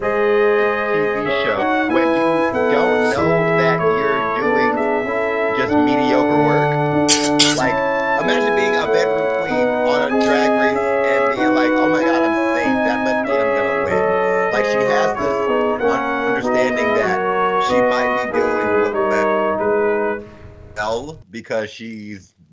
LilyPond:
<<
  \new Staff \with { instrumentName = "trumpet" } { \time 4/4 \tempo 4 = 95 dis''2 e''8 fis''8 gis''4 | fis''4 e''4 cis''4 d''8 e''8~ | e''4 fis''2. | a''4 gis''4 fis''2 |
gis''4 e''4 fis''4 gis''4~ | gis''4 e''4 dis''2 | cis''4 fis''4 dis''4 cis''4 | dis''4 b'4 cis''4 b'4 | }
  \new Staff \with { instrumentName = "horn" } { \time 4/4 c''2 cis''4 b'4 | a'4 gis'4 a'4. gis'8 | a'1 | cis''4 gis'4 cis''4 b'4 |
dis''4 cis''4 b'4. cis''8 | dis''4 cis''2 c''4 | gis'4 ais'4 fis'8 gis'8 ais'4 | b'4 dis'4 ais'4 gis'4 | }
  \new Staff \with { instrumentName = "trombone" } { \time 4/4 gis'2~ gis'8 fis'8 e'4~ | e'8 dis'8 e'2 d'4 | e'4 d'2. | e'2. dis'4 |
gis'2 fis'4 e'4 | dis'4 gis'4 a'4 gis'8 fis'8 | e'8 dis'8 cis'4 dis'8 e'8 fis'4~ | fis'4 gis'4 dis'2 | }
  \new Staff \with { instrumentName = "tuba" } { \time 4/4 gis2 cis'8 dis'8 e'4 | b4 e4 a4 b4 | cis'4 d'4 d4 d'4 | cis'4 b4 a4 b4 |
c'4 cis'4 dis'4 e'4 | c'4 cis'4 fis4 gis4 | cis'8 b8 ais4 b4 fis4 | b4 ais8 gis8 g4 gis4 | }
>>